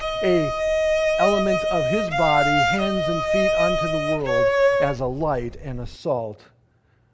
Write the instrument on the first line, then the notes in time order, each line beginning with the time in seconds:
violin
0.00 D#5
2.10 F5
2.78 D#5
4.25 C#5